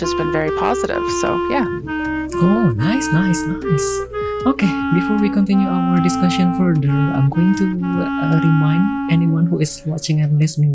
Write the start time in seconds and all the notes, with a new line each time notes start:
0.00 F4
0.43 G4
0.90 F4
1.83 D#4
2.29 F4
2.74 D#4
3.61 G4
4.10 G#4
4.57 C#4
5.47 C4
6.83 C#4
7.30 D#4
7.79 C#4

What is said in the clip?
has been very positive. So yeah, Oh, nice, nice, nice. Okay, before we continue our discussion further, I'm going to uh, remind anyone who is watching and listening